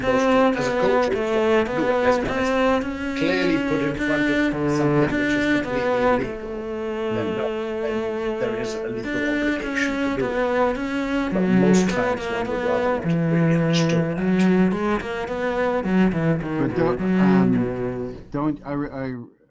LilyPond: \new Staff \with { instrumentName = "cello" } { \time 4/4 \tempo 4 = 106 c'4 b4 a4 b4 | c'4 cis'2 d'4 | d4 d'4 b4 a4~ | a1 |
d'4 cis'4 b4 cis'4 | fis4 b8 ais8 b4 e4~ | e4 fis4 gis8 ais8 b4 | fis8 e8 dis8 b,8 fis4 b,4 | }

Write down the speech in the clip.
Most of, as a coach, do unless one is clearly put in front of something which is completely illegal. Mm. Then hmm. no, then there is a legal obligation to do it. But most times, one would rather not have really understood that. But um, don't I, I?